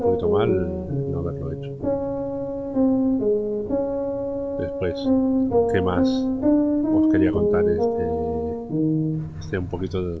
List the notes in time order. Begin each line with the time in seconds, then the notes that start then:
0.00 A#3
0.21 G#3
0.46 F#3
0.88 C#3
1.82 C#4
2.74 C4
3.19 G#3
3.69 C#4
5.04 C4
5.50 A#3
5.95 C4
6.42 D4
6.83 D#4
7.33 G#3
7.78 A#3
8.69 D#3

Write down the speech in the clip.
poquito mal no haberlo hecho. Después, ¿qué más os quería contar este, este un poquito